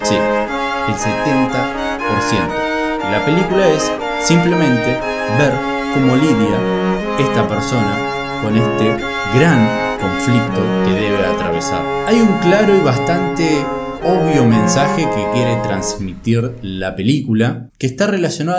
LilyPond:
<<
  \new Staff \with { instrumentName = "violin" } { \time 4/4 \tempo 4 = 120 c''4 f''4 gis''4 f''8 fis''8 | gis''4 fis''4 f''4 dis''4 | f''4 g''4 gis''4 f''4~ | f''4 dis''2 f''4~ |
f''4 cis''4 f''4 fis''4 | f''4 dis''2 f''4~ | f''1 | dis''4 cis''4 c''2 | }
  \new Staff \with { instrumentName = "flute" } { \time 4/4 gis'1 | ais'2~ ais'8 gis'8 g'8 dis'8 | ais'2 gis'2 | ais'2 gis'2~ |
gis'4 f'4 gis'2~ | gis'4 ais'4 gis'2~ | gis'1 | g'4 gis'2. | }
  \new Staff \with { instrumentName = "trombone" } { \time 4/4 dis'4 cis'4 dis'4 cis'8 dis'8 | f'4 dis'4 d'4 dis'8 gis'8 | d'4 dis'2 cis'4~ | cis'2 c'4 cis'4~ |
cis'4 gis4 cis'4 dis'4 | cis'2 c'4 cis'4~ | cis'2. c'4 | ais4 f'4 dis'2 | }
  \new Staff \with { instrumentName = "cello" } { \time 4/4 gis4 cis'4 c'4 cis'4 | d'4 dis'4 ais4 c'4 | ais4 dis'4 c'4 cis'4 | ais4 fis4 gis4 cis4~ |
cis2 cis'4 c'4 | cis'4 fis4 gis4 cis4~ | cis1 | dis4 f8 g8 gis2 | }
>>